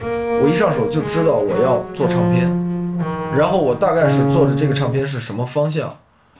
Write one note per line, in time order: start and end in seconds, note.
0.00 1.00 A#3
1.00 1.50 G#3
1.51 2.01 F#3
2.01 3.00 F3
3.00 4.00 D#3
4.00 5.00 C#3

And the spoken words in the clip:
我一上手就知道我要做唱片，然后我大概是做的这个唱片是什么方向，